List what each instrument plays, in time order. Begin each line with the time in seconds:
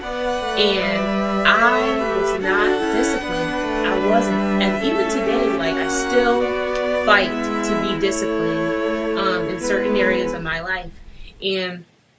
0.00 cello B3, viola B4, violin D5 F#5
0.40 cello A3
0.80 cello G3, violin E5
1.60 cello A3, viola A4, violin C#5
1.98 viola G4, violin B4
2.40 cello D4, viola F#4, violin A4 F#5
2.79 cello C#4, viola E4
3.20 cello B3, viola D4, violin B4
3.62 cello A3
4.00 cello G3, violin E5
4.78 cello A3, viola C#4, violin A4
5.24 violin G4
5.60 cello A#3, violin F#4 F#5
6.40 cello B3, viola B3, violin D5
7.18 cello G#3, violin E4 E5
8.01 cello A3, viola A3, violin C#5
9.60 cello G#3, viola B3, violin B4